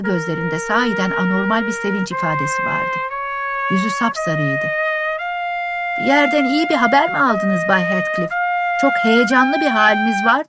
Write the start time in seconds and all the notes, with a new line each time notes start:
0.03 A#4
2.11 C5
3.09 C#5
4.15 D#5
5.18 F5
7.26 D#5
8.30 F5
9.30 G5